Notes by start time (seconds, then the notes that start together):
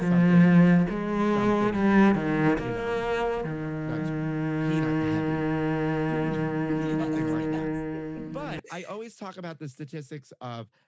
0.00 F3
0.89 G#3
1.73 G3
2.15 D#3
2.58 A#3
3.44 D#3